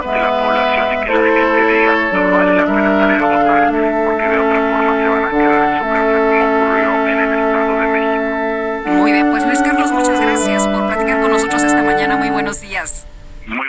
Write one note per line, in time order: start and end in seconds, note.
0.00 1.07 G#3
0.00 1.06 B3
0.00 1.05 B4
0.00 1.07 E5
1.07 2.10 A3
1.07 2.10 E4
1.07 2.66 A4
1.07 1.60 C5
1.61 2.13 C#5
2.10 2.63 F#3
2.10 4.21 D4
2.10 2.66 D5
2.66 3.17 G3
2.66 3.19 A#4
2.66 3.18 E5
3.17 3.67 D3
3.17 3.44 A4
3.17 3.71 F5
3.44 3.70 G#4
3.67 5.25 A3
3.67 9.91 A4
3.67 5.29 E5
4.23 5.28 C#4
5.29 5.80 D3
5.29 5.81 D4
5.29 5.81 F#5
5.80 8.82 A3
5.80 8.85 C#4
5.80 8.81 E5
8.81 9.36 D4
8.81 10.96 D4
8.81 10.39 F#5
9.37 9.89 C#4
9.89 10.15 B3
9.89 10.96 B4
10.16 10.42 A3
10.39 10.92 G3
10.39 11.44 E5
10.92 11.45 A3
10.92 11.48 C#4
10.92 12.55 A4
11.45 12.52 D3
11.45 11.98 D4
11.45 12.50 F#5
11.98 12.51 C#4